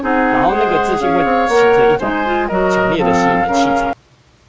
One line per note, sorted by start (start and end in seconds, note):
0.00 0.49 C4
0.00 0.49 D#4
0.00 0.47 G#4
0.00 1.00 F#5
0.47 0.98 G#3
0.47 1.49 G#4
0.47 0.96 C5
0.99 1.24 C#4
0.99 1.98 C#5
0.99 1.49 F5
1.24 1.48 C4
1.48 1.97 A#3
1.48 2.00 A#4
1.48 1.98 F#5
1.98 2.50 G#3
1.98 2.24 D#4
1.98 2.48 C5
1.98 2.47 G#5
2.25 2.49 F4
2.47 2.97 F#3
2.47 2.96 F#4
2.47 2.97 A#4
2.47 2.96 D#5
2.96 3.46 F3
2.96 3.45 C4
2.96 3.47 A4
2.96 3.93 F5
3.47 3.93 C#3
3.47 3.93 C#4
3.47 3.93 A#4